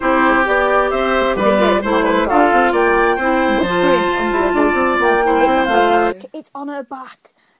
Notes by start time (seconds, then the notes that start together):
0.00 C4 E4 G4 C5
0.44 B3 G4 D5
0.90 C4 C5 E5
1.36 G3 B4 D5
1.58 F4
1.81 A3 E4 C5
2.04 B4
2.28 D4 F4 A4 F5
2.52 C4
2.72 A#3 D5 G5
3.16 C4 E4 C5
3.61 F3 F4 A5
4.06 F4
4.32 E4
4.53 D4 D5
4.74 C4
4.99 A#3 G5
5.23 E4 C5
5.45 C4
5.65 A3 F4 F5